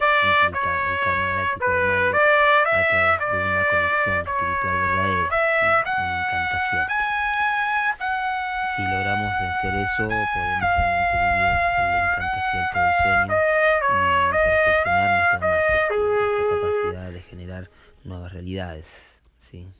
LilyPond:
\new Staff \with { instrumentName = "trumpet" } { \time 4/4 \tempo 4 = 113 d''4 cis''2 b'4 | d''4 e''4 d''2 | cis''2 e''4 fis''4~ | fis''4 gis''2 fis''4~ |
fis''2. gis''4 | f''2. fis''4 | f''4 dis''4 cis''4 dis''4 | f''4 dis''4 gis'2 | }